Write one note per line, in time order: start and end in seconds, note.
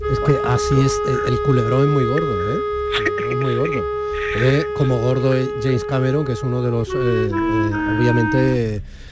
0.00 6.86 G#4
6.87 7.29 F#4
7.29 7.70 E4
7.70 8.56 D#4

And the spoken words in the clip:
Es que así es, el culebrón es muy gordo, ¿eh? Es muy gordo. Eh, como gordo es James Cameron, que es uno de los, eh, eh, obviamente,